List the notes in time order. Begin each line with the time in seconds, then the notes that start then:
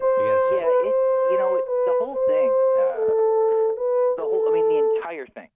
0.00 C5
0.62 B4
0.83 C5
1.66 B4
2.12 C5
2.94 A4
3.76 B4
4.19 A4